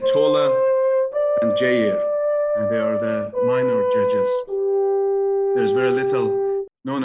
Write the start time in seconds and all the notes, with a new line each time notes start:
0.00 C5
1.12 D5
3.33 B4
4.47 G4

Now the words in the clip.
Tola and Jair, and they are the minor judges. There's very little known